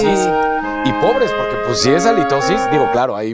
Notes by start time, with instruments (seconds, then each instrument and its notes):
0.00 bassoon D#3, clarinet D#4, oboe A#4, flute G5
0.60 bassoon G#3, oboe C5, flute G#5
1.21 clarinet G#4, flute D#5
1.78 bassoon C#4, oboe C#5, flute F5
2.37 bassoon C4, clarinet A#4, flute G5
2.68 bassoon A#3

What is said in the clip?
sí. Y pobres, porque pues si es halitosis, digo, claro, hay...